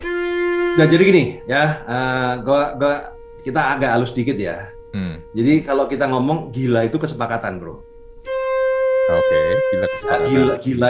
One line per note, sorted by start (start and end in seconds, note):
0.02 1.18 F4
1.18 8.24 A#4
8.25 10.01 C5
10.01 10.57 G#4